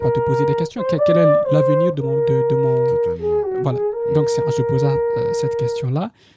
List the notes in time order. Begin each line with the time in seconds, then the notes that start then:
0.00 A#4
0.76 C5
0.98 D5
1.44 C5
1.99 A#4
3.19 G#4
3.43 F#4
3.68 G#4
3.92 A#4